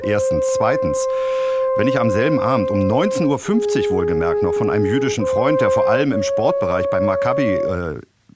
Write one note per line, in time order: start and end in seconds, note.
0.00 3.45 C5
3.45 5.17 G#4
5.17 6.04 C5
6.09 7.79 C#5